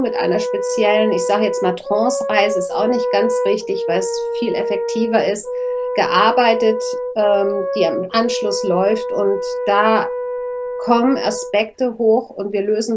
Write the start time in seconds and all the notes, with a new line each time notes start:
0.00 B4
1.83 C#5
2.69 B4
3.59 A#4
5.43 B4
7.18 C#5
8.10 B4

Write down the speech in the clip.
mit einer speziellen, ich sage jetzt mal Trance-Reise, ist auch nicht ganz richtig, weil es viel effektiver ist, gearbeitet, ähm, die am Anschluss läuft. Und da kommen Aspekte hoch und wir lösen